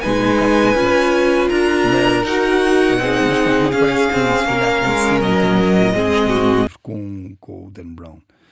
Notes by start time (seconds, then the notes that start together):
0.00 G#3 D#4 B4 G#5
0.74 C#4 F4
1.48 D4 A#4 A#5
2.23 D#4 F#4 F#5
2.98 C4 D#4 G#4
3.71 C#4 F5
4.12 C4
4.44 A#3 A#4
4.85 G#3
5.20 F#3 D#5
5.93 G#3 C4 G#4
6.29 F#4